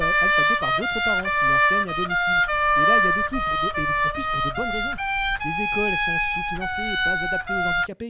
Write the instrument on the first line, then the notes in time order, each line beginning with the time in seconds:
oboe
0.00 D5
0.61 D#5
0.81 F5
1.24 D5
1.87 D#5
2.08 F5
2.47 D5
3.32 D#5
3.73 D5
4.13 D#5
4.54 F5
4.97 G5
5.39 G#5
6.60 F#5
7.46 F5